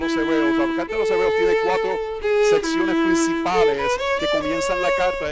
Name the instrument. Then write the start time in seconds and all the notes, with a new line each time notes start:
violin
0.00 E4
0.88 A4
2.22 G#4
2.62 E4
3.53 A4
3.78 B4
3.98 C#5
4.19 D5
4.41 C#5